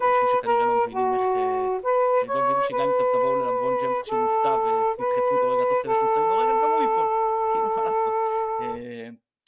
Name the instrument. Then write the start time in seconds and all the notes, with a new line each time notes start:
saxophone
0.00 B4
0.44 A#4
0.90 F#4
1.83 B4
2.25 C#5
2.70 B4
4.06 A4
4.97 B4
5.84 A4